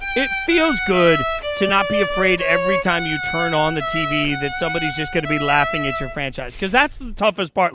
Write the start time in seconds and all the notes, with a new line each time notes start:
0.00 G5
0.49 F#5
0.92 E5
1.42 D5
2.37 C#5
2.84 F#5
3.79 E5
4.28 F#5
5.23 E5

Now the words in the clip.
It feels good to not be afraid every time you turn on the TV that somebody's just going to be laughing at your franchise. Because that's the toughest part.